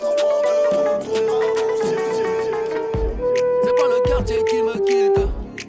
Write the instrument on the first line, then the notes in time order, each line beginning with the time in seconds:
horn
0.00 D5
1.08 A4
3.18 B4
4.24 A4
4.74 G4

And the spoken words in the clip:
avant de retourner à la. C'est pas le quartier qui me quitte,